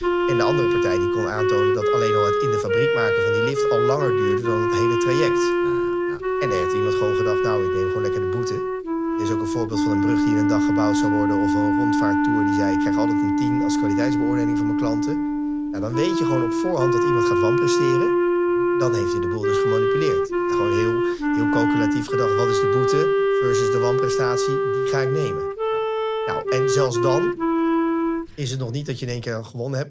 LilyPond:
\new Staff \with { instrumentName = "clarinet" } { \time 4/4 \tempo 4 = 68 f'4. fis'8 gis'4 ais'4 | gis'8 fis'8 f'2 fis'4~ | fis'2 e'4 d'4~ | d'1~ |
d'2 e'4 f'4~ | f'2 g'4 f'4 | d'4 g'2.~ | g'4 a'4 g'8 f'8 e'4 | }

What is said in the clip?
En de andere partij die kon aantonen dat alleen al het in de fabriek maken van die lift al langer duurde dan het hele traject. Ja, ja, ja. En daar heeft iemand gewoon gedacht, nou, ik neem gewoon lekker de boete. Er is ook een voorbeeld van een brug die in een dag gebouwd zou worden. Of een rondvaarttour die zei, ik krijg altijd een 10 als kwaliteitsbeoordeling van mijn klanten. Nou, dan weet je gewoon op voorhand dat iemand gaat wanpresteren. Dan heeft hij de boel dus gemanipuleerd. Je heeft gewoon heel, heel calculatief gedacht, wat is de boete versus de wanprestatie? Die ga ik nemen. Ja. Nou, en zelfs dan is het nog niet dat je in één keer gewonnen hebt.